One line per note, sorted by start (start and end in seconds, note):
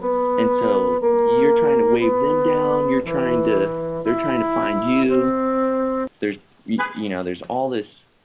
0.00 1.00 B3
1.00 1.99 A#3
1.99 3.00 B3
3.04 4.04 E3
4.04 5.05 E4
5.08 6.07 C4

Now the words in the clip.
And so you're trying to wave them down, you're trying to they're trying to find you there's you know there's all this